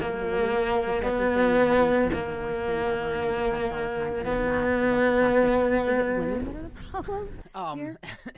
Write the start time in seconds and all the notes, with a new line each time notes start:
0.00 A#3
1.02 B3
2.12 A#3
4.25 B3